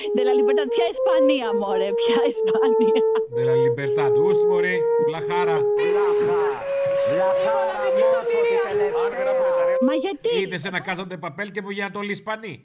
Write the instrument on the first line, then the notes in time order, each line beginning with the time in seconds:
horn
0.00 G#4
0.67 A#4
0.94 C5
1.42 A#4
1.66 A4
1.88 A#4
2.34 A4
3.31 A#4
3.78 G#4
4.69 A#4
5.17 G#4
6.58 C#5
7.76 C5
8.22 A#4
8.68 G#4
8.90 A#4
9.15 C5